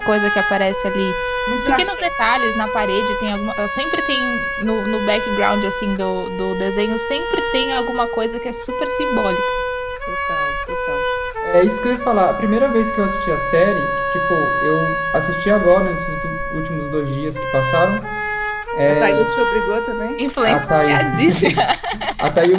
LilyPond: \new Staff \with { instrumentName = "oboe" } { \time 4/4 \tempo 4 = 90 gis'4 b'2 cis''4 | b'4 cis''2 b'4~ | b'4 ais'2.~ | ais'4 b'2 cis''4 |
b'4 a'8 b'8 cis''2~ | cis''1~ | cis''2 c''4 gis'4 | ais'2~ ais'8 gis'8 g'4 | }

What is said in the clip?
coisa que aparece ali. Muito Pequenos detalhes na parede, tem alguma. Sempre tem no, no background assim do, do desenho, sempre tem alguma coisa que é super simbólica. Total, total. É isso que eu ia falar. A primeira vez que eu assisti a série, que, tipo, eu assisti agora, nesses do, últimos dois dias que passaram. É... A Thayu te obrigou também? Influenciadíssima. A Thayu